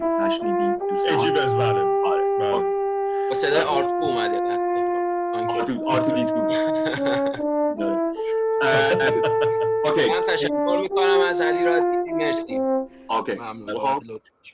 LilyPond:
\new Staff \with { instrumentName = "horn" } { \time 4/4 \tempo 4 = 149 e'4 f'4 g'2~ | g'1~ | g'4~ g'16 f'2~ f'8.~ | f'2~ f'16 dis'4.~ dis'16~ |
dis'4~ dis'16 cis'4 d'4 e'8.~ | e'16 a'2.~ a'8.~ | a'2 d'4 g'4 | f'2 e'4 c'4 | }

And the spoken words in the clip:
نشنیدی دوستان؟ اجی ولز بله. آره. بله. با صدای آرتو اومده آنکه. آرتو دی تو. داره اه، OK. من تشکر می‌کنم از علی رادی. مرسی. OK. خب.